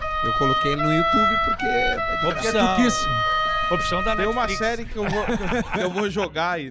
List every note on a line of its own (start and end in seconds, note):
0.00 0.77 D#5
0.77 1.56 E5
1.58 1.96 F#5
1.96 2.34 E5
2.34 4.70 D#5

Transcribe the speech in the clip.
Eu coloquei ele no YouTube porque é de Opção. graça. Opção da Tem uma Netflix. série que eu vou, que eu vou jogar aí.